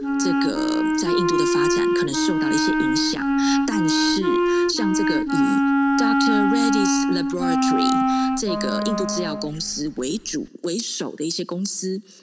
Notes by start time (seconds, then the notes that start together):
0.00 C#4
0.51 D#4
1.03 F4
2.10 D#4
3.15 C#4
3.67 D#4
4.19 F4
4.73 D#4
5.24 C#4
7.36 C4
8.43 G#3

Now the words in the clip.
这个在印度的发展可能受到了一些影响，但是像这个以 Dr. Reddy's Laboratory 这个印度制药公司为主为首的一些公司，